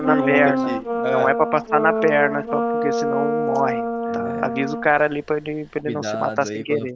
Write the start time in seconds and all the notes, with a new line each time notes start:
0.00 C4
0.82 A#3
1.65 A3
2.44 A#3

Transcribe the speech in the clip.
na, na perna. aqui. Não É. é pra passar na perna, pra- porque senão morre. Tá? É. Avisa o cara ali pra ele, pra ele não se matar sem querer.